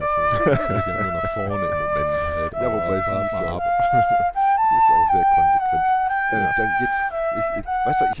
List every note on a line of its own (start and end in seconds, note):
0.00 0.51 D5
0.51 1.48 E5
1.48 2.50 D5
2.52 3.53 E5
3.56 4.32 F5
4.34 4.57 G5
4.57 5.08 A5
5.08 5.59 G5
5.59 6.08 F#5
6.08 7.10 G5
7.10 7.61 E5
7.65 8.13 F#5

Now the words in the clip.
hast du gesagt. Das fällt ja nur nach vorne im Moment halt. Ja, wobei sie ist ja, ab. die ist ja auch sehr konsequent. Äh, Ja. da jetzt, ich, ich, weißt du, ich